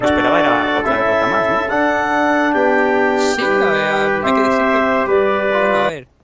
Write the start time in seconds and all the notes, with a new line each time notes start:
0.00 D4 F#4 A4 D5
0.83 C#4 E4 E5
1.69 D4 F#5
2.52 B3 G4 G5
3.37 G3 G4 B4
4.22 C4 C5 E5
5.06 G3 B4 D5
5.52 F4